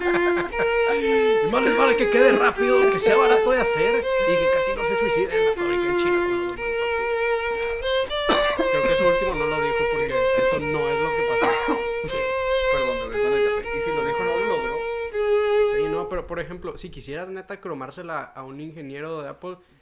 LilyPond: \new Staff \with { instrumentName = "violin" } { \time 4/4 \tempo 4 = 119 f'4 ais'4 a'4 ais'4 | gis'4 g'4 a'4 ais'4 | c''4. ais'4 a'8 f'4~ | f'4 ais'2~ ais'8 c''8 |
d''4 c''4. ais'4. | c''4 ais'2. | c''2 gis'4 ais'4~ | ais'2 gis'2 | }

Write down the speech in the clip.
Y más les vale que quede rápido, que sea barato de hacer y que casi no se suiciden en la fábrica en China cuando los manufacture. Creo que eso último no lo dijo porque eso no es lo que pasó. Perdón, me voy con el café. Y si lo dijo, no lo logró. Sí, no, pero por ejemplo, si quisieras neta cromársela a un ingeniero de Apple,